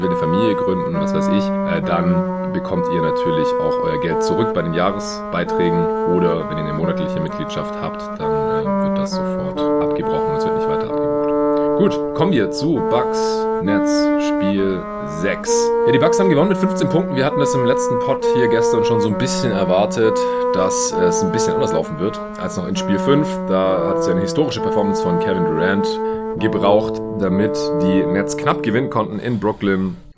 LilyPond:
\new Staff \with { instrumentName = "bassoon" } { \time 4/4 \tempo 4 = 66 b4 g4 fis4 b4~ | b8 a8 gis4 a4 gis8 fis8 | gis4 a8 g8 fis8 d8 a4 | d2 a4 d'4 |
gis4 ais4 fis4 b4 | ais4 fis4 b4 a4 | gis4 fis4 e4 a4~ | a4 a,4 d2 | }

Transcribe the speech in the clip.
will eine Familie gründen, was weiß ich, äh, dann bekommt ihr natürlich auch euer Geld zurück bei den Jahresbeiträgen. Oder wenn ihr eine monatliche Mitgliedschaft habt, dann äh, wird das sofort abgebrochen und es wird nicht weiter abgebucht. Gut, kommen wir zu Bucks Nets Spiel 6. Ja, die Bucks haben gewonnen mit 15 Punkten. Wir hatten das im letzten Pod hier gestern schon so ein bisschen erwartet, dass es ein bisschen anders laufen wird als noch in Spiel 5. Da hat es ja eine historische Performance von Kevin Durant gebraucht, damit die Nets knapp gewinnen konnten in Brooklyn.